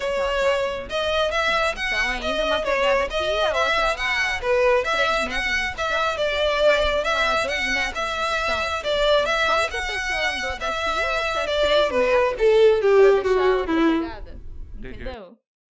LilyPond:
\new Staff \with { instrumentName = "violin" } { \time 4/4 \tempo 4 = 136 cis''2 dis''4 e''4 | fis''4 dis''4 cis''4 dis''4 | e''4 fis''4 b'4 e''4 | fis''4 e''4 d''2 |
e''4 fis''4 e''2 | d''4 e''4 fis''2 | e''2 d''4 b'4 | a'4 g'4 fis'4 e'4 | }